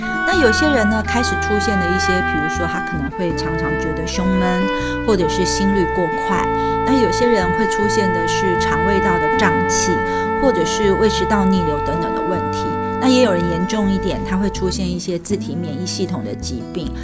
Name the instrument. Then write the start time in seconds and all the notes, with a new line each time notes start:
oboe
0.00 F#4
1.04 G4
3.10 A4
4.13 B4
5.19 A4